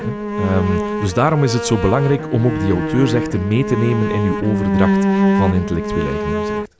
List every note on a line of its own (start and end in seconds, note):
0.00 1.09 G#3
1.09 2.19 A#3
2.19 3.30 D#3
3.34 4.43 G#3
4.43 5.54 G3
5.54 6.65 G#3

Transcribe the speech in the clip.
Hè. Um, dus daarom is het zo belangrijk om ook die auteursrechten mee te nemen in uw overdracht van intellectueel eigendomsrecht.